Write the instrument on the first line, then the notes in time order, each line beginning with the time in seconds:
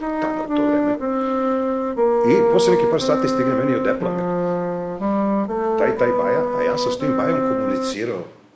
bassoon
0.00 D#4
0.48 D4
0.99 C4
1.95 A#3
2.98 C4
4.00 F3
4.99 G3
5.47 A3
5.95 B3
6.98 C4